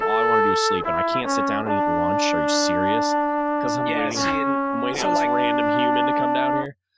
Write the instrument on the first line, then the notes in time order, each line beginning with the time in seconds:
trombone
0.00 A4
0.84 E4
1.23 C#4
1.66 D4
4.14 C#4
5.03 D4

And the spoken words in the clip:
All I want to do is sleep, and I can't sit down and eat lunch. Are you serious? Because I'm yeah, waiting. see, I'm waiting so, on this like- random human to come down here.